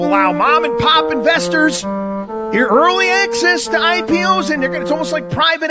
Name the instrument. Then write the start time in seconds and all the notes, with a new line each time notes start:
bassoon
0.00 D4
0.44 A#3
0.93 D#3
1.34 F3
1.81 G3
2.26 A3
2.71 A#3
3.64 A3
4.08 G3
4.54 F3